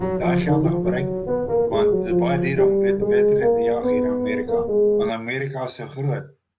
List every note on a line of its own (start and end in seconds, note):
0.00 0.21 F#3
0.21 0.43 F3
0.46 0.63 D#3
0.63 0.84 F3
0.84 1.26 F#3
1.26 1.48 B3
1.48 1.69 A#3
1.72 1.90 G#3
1.90 2.10 F#3
2.10 2.52 F3
2.56 2.99 G3
3.00 3.41 G#3
3.41 3.82 A#3
3.82 4.46 B3
4.48 4.67 A#3
4.67 5.09 G#3